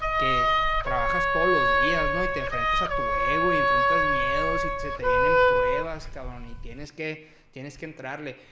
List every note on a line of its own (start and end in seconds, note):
0.00 0.83 D#5
0.85 2.50 C#5
2.50 2.89 D#5
2.89 4.97 C#5
5.02 5.85 B4